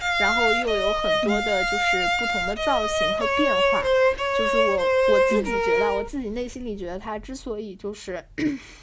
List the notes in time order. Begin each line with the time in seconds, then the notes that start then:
0.00 F5
0.67 D#5
1.28 F5
2.56 D#5
3.20 C#5
3.82 C5
4.18 C#5
4.77 C5
5.44 A#4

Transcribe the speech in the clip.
然后又有很多的，就是不同的造型和变化。就是我我自己觉得，我自己内心里觉得，它之所以就是